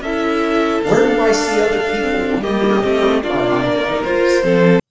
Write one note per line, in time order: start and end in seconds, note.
0.00 0.80 C#4
0.00 0.86 E4
0.00 2.40 A4
0.00 0.81 E5
0.83 2.43 D4
0.83 2.01 D4
0.83 2.42 F5
2.01 2.41 C4
2.40 2.83 G3
2.40 2.81 A#3
2.40 3.20 G4
2.40 3.22 D#5
2.81 3.23 A3
2.81 3.21 C4
3.22 4.03 A#3
3.22 3.83 D4
3.22 3.63 F4
3.22 4.02 D5
3.64 4.44 A#4
3.85 4.05 D#4
4.03 4.44 F4
4.03 4.42 F4
4.03 4.80 C5
4.42 4.80 F3
4.42 4.80 C4
4.42 4.80 A4